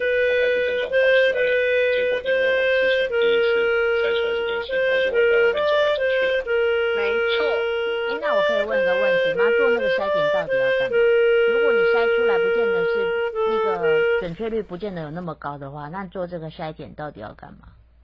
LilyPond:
\new Staff \with { instrumentName = "clarinet" } { \time 4/4 \tempo 4 = 135 b'2 c''4 b'4~ | b'4 c''2 ais'4~ | ais'2~ ais'8 c''4 ais'8~ | ais'8 d''4 c''4 ais'4.~ |
ais'2~ ais'8 d''4 c''8~ | c''4 ais'4 c''8 d''4 c''8~ | c''8 ais'2.~ ais'8~ | ais'2 a'4 ais'4 | }